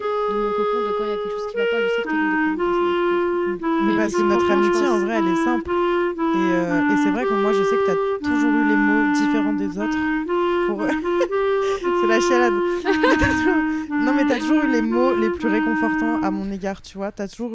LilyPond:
\new Staff \with { instrumentName = "clarinet" } { \time 4/4 \tempo 4 = 117 gis'2. ais'4 | dis'4 f'2 e'4 | f'2 e'4 f'4 | e'4 d'4 g'2 |
d'2. dis'4 | f'4 dis'8 f'8 g'4 f'4~ | f'4 dis'2 d'4 | dis'4 f'4 dis'2 | }